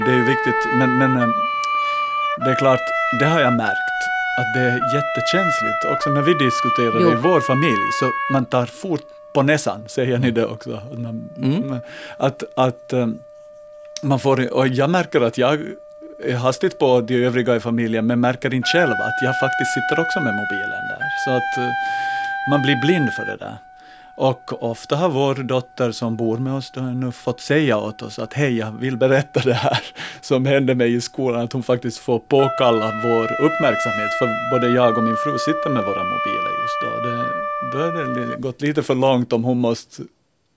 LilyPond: \new Staff \with { instrumentName = "trumpet" } { \time 4/4 \tempo 4 = 50 a'4 d''4 e''4 fis''4 | e''4 d''4 cis''4 d''4~ | d''1~ | d''2.~ d''8 fis''8~ |
fis''4. g''2 fis''8~ | fis''1~ | fis''2. e''4~ | e''4 d''2. | }